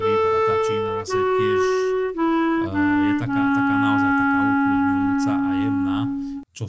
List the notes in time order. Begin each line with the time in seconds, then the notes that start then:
0.00 A4
1.07 F#4
2.14 E4
2.70 D4
3.23 C#4